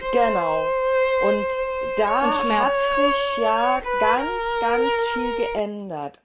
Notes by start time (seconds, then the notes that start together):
0.00 C5
2.06 C#5
3.84 B4
4.18 A#4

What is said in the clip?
Genau. Und da und hat sich ja ganz, ganz viel geändert.